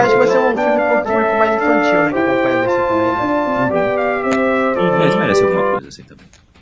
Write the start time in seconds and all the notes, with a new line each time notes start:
0.00 A3 F4 C5 F5
0.27 E4 A5
0.55 B3 D4 D5 G5
0.78 F5
1.04 C#4 A4 E5
1.59 D4 D5 F5
2.11 E4 G4 C5 G5
2.65 F4 A5
2.89 E4
3.17 D4 D5
3.46 C4
3.69 B3 G4 G5
3.97 F5
4.23 C4 C5 E5
4.75 F3 A4 D5
5.28 G3 G4 B4
5.55 F4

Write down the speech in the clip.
eu acho que vai ser um filme pro público mais infantil, né? Que acompanha a DC também, né? Uhum. Uhum. É, eles merecem alguma coisa assim também.